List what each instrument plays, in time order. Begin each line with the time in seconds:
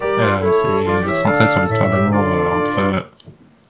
0.00 tuba G3, trombone G4, horn A#4, trumpet D5
0.20 trombone F4
0.40 tuba A3, trombone E4, horn A4, trumpet C#5
0.64 tuba G3
0.85 tuba F3, trombone F4, trumpet D5
1.01 tuba E3, trombone G4, horn C#5, trumpet E5
1.23 tuba D3, trombone A4, horn D5, trumpet F5
1.68 tuba A2, horn C#5, trumpet E5
1.90 trombone G4
2.06 tuba D3, horn A4, trumpet D5
2.13 trombone F4
2.51 tuba D4
2.74 horn B4